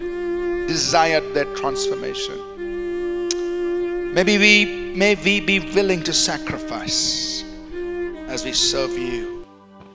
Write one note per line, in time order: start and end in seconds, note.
0.00 0.86 F4
0.86 2.56 G4
2.56 5.14 F4
5.16 7.71 D#4
7.71 8.14 F4
8.14 8.57 D#4
8.59 9.44 F4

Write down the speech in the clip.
desire their transformation. Maybe we may we be willing to sacrifice as we serve you.